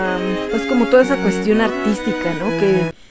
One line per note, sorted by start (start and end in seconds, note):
0.00 0.49 C4
0.00 0.49 D#4
0.00 0.97 G#4
0.00 0.49 D#5
0.49 0.98 C#4
0.49 1.48 C#4
0.49 0.97 F5
0.98 1.47 F#3
0.98 1.47 A#4
0.98 1.47 F#5
1.47 2.44 B3
1.47 1.72 B3
1.47 1.94 F#4
1.47 1.70 D#5
1.70 1.96 C#4
1.70 1.94 E5
1.94 2.44 D#4
1.94 2.91 B4
1.94 2.43 F#5
2.43 2.91 E3
2.43 2.68 E4
2.43 2.91 G#5
2.68 2.91 D#4